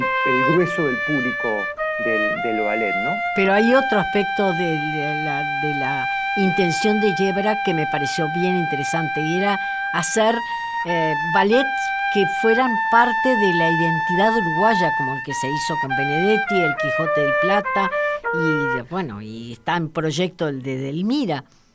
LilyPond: \new Staff \with { instrumentName = "trumpet" } { \time 4/4 \tempo 4 = 102 c''4 d''2 dis''4 | f''2 g''2~ | g''1~ | g''1~ |
g''4. ais''4 a''4 g''8~ | g''4. a''2~ a''8~ | a''2 ais''4 g''4 | f''8 dis''8 d''4 c''8 d''8 ais'4 | }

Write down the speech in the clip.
grueso del público del, ballet, ¿no? Pero hay otro aspecto de, la, de la intención de Yebra que me pareció bien interesante y era hacer eh, ballets que fueran parte de la identidad uruguaya, como el que se hizo con Benedetti, el Quijote del Plata, y bueno, y está en proyecto el de Delmira.